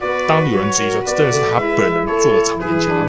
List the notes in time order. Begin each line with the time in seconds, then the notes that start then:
0.00 B3 F#4 B4 D5
0.51 F#3 C#5
0.78 A#4
1.01 B3 B4 D5
1.30 A3
1.55 G#3 E4 E5
2.06 A3 A4 C#5
2.59 E3 G#4 B4
2.86 D4